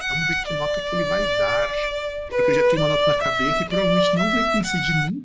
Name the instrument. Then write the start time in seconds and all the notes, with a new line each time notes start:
violin
0.00 F#5
0.44 D5
2.31 B4
2.76 D5
3.20 E5
3.70 D5
4.16 E5
4.63 F#5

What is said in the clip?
Vamos ver que nota que ele vai dar. Porque eu já tenho uma nota na cabeça e provavelmente não vai coincidir nem um